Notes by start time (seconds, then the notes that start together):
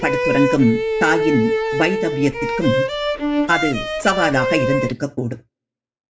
0.00 B4
0.58 A4
2.33 A#4
2.61 C5
2.88 D5
3.19 D4
3.48 F5
3.73 D#5
4.04 D5
4.32 C5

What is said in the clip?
படுத்துறங்கும் தாயின் வைதவியத்திற்கும் அது சவாலாக இருந்திருக்கக்கூடும்.